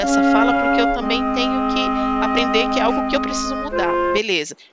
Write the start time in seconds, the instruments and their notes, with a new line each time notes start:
0.00 bassoon C#4, clarinet C#4, oboe G#4, flute F5
0.49 bassoon C#3
0.97 bassoon G#3, clarinet C4, flute D#5
3.71 clarinet F4, flute C5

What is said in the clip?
essa fala, porque eu também tenho que aprender que é algo que eu preciso mudar. Beleza.